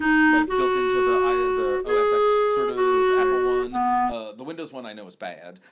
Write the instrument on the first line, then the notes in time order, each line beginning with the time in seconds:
clarinet
0.00 D#4
0.47 F#4
1.85 G#4
2.74 F#4
3.71 B3